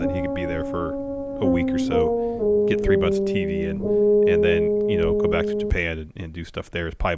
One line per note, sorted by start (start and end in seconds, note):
0.00 1.42 C#4
1.42 1.90 C4
1.90 2.38 A#3
2.38 2.84 G#3
2.84 3.79 G3
3.83 5.71 G#3